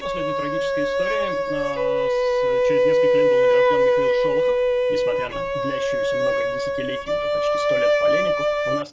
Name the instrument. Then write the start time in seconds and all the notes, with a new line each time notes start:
violin
0.00 C#5
1.76 B4
5.31 C#5
7.06 D5